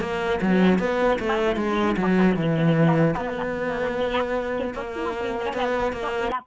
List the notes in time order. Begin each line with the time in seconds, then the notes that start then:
0.00 A#3
0.41 F#3
0.79 B3
1.19 A3
1.56 G#3
1.96 F#3
2.36 E3
3.16 B3
4.74 A#3
5.53 B3
5.92 A#3